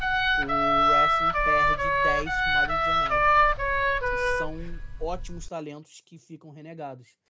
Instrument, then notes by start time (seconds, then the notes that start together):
oboe
0.00 F#5
0.48 E5
1.33 D5
1.77 C#5
2.26 F#5
2.68 E5
3.10 D5
3.58 C#5
4.01 B4